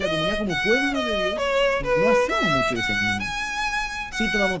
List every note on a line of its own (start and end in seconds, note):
0.00 0.46 D#5
0.49 0.94 F#5
0.94 1.37 D#5
1.37 1.83 C#5
1.83 2.28 B4
2.28 2.74 E5
2.75 3.19 F#5
3.19 4.11 G#5
4.11 4.57 F#5